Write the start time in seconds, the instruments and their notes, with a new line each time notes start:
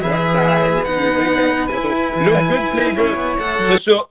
0.00 cello E3 G#4, saxophone B4, violin E5
0.84 cello B3 D#4, violin F#5
1.67 cello E4, violin G#5
2.14 cello E3
2.52 cello E4
2.74 cello D#4
2.94 cello C#4, saxophone C#5
3.15 cello B3
3.38 cello A3 A4, violin F#5
3.58 cello F#3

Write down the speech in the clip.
ça... il a freezé, mais je suis de retour. Look good, play good. C'est ça.